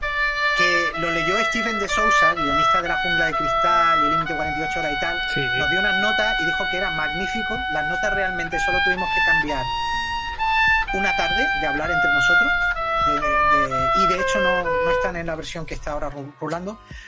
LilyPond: \new Staff \with { instrumentName = "oboe" } { \time 4/4 \tempo 4 = 127 d''2 e''2 | d''4 e''4 fis''4 e''4~ | e''4 fis''2.~ | fis''1~ |
fis''2 g''4 a''4 | ais''2 a''4 g''4~ | g''4 f''2 e''4 | d''4 e''4 c''4 b'4 | }